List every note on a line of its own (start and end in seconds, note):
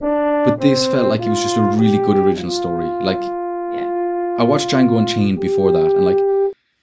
0.01 0.58 D4
0.58 1.17 C4
1.17 1.77 F4
1.77 2.36 G4
2.38 5.35 F4
5.36 6.53 G4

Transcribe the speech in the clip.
But this felt like it was just a really good original story. Like Yeah, I watched Django Unchained before that, and like